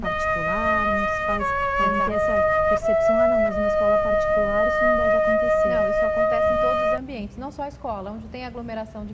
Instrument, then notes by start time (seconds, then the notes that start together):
flute
0.03 D#5
1.39 C#5
2.09 D#5
2.81 E5
3.50 D#5